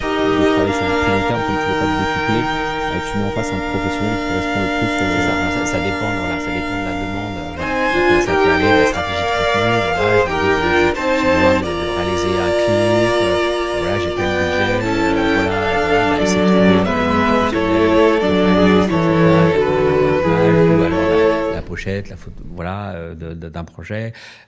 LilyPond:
<<
  \new Staff \with { instrumentName = "violin" } { \time 4/4 \tempo 4 = 89 dis''4 f''4 g''2~ | g''4 f''2.~ | f''2.~ f''16 gis''8.~ | gis''16 g''4 f''2 g''8.~ |
g''16 a''4 ais''2~ ais''8.~ | ais''4 g''4 a''8 g''8 f''4 | d''4 e''4 cis''4 d''4 | cis''4 b'2 cis''4 | }
  \new Staff \with { instrumentName = "violin" } { \time 4/4 ais'1~ | ais'1~ | ais'2.~ ais'16 c''8.~ | c''16 ais'8 c''8 d''4. c''8 ais'8.~ |
ais'16 c''4 d''2~ d''8.~ | d''2 a'2~ | a'4 b'4 a'4. gis'8 | a'2 gis'4 a'4 | }
  \new Staff \with { instrumentName = "viola" } { \time 4/4 g'4 d'4 dis'2~ | dis'4 d'2.~ | d'2.~ d'16 dis'8 f'16~ | f'16 g'8 a'8 ais'4. gis'8 g'8 f'16~ |
f'16 dis'4 f'2~ f'8.~ | f'2 e'4 d'4~ | d'8 cis'8 b4 e'4 d'4 | e'4 fis'4 e'2 | }
  \new Staff \with { instrumentName = "cello" } { \time 4/4 dis'4 ais4 dis2~ | dis4 ais2.~ | ais2.~ ais16 c'8 d'16~ | d'16 dis'4 ais2 dis'8 d'16~ |
d'16 c'4 ais2~ ais8.~ | ais4 b4 cis'4 d'4 | fis4 gis4 a4 fis4 | e4 d4 e4 a4 | }
>>